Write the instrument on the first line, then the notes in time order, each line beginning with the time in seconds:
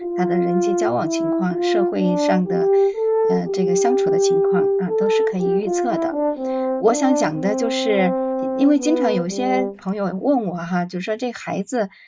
horn
0.00 F4
0.98 E4
1.49 F4
1.94 D4
2.45 G4
2.93 A4
3.45 G4
4.86 A4
5.38 G4
5.65 F4
5.87 E4
6.11 D4
6.35 C4
6.85 D4
7.33 C4
8.78 B3
9.27 G3